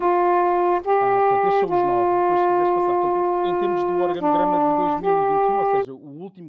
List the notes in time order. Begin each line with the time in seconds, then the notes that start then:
0.00 F4
0.84 G4
1.66 F4
4.18 D4
5.01 G4